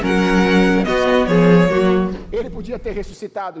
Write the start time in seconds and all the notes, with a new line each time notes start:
0.00 F#3 C#4 A#4 F#5
0.83 B3 F#4 D#5
1.26 F3 G#4 C#5
1.69 F#3 A#3 F#4